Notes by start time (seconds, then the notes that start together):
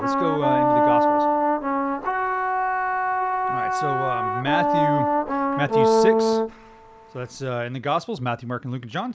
0.00 C#4
0.40 D4
1.60 C#4
2.05 F#4
4.45 D4
5.28 C#4
5.67 A3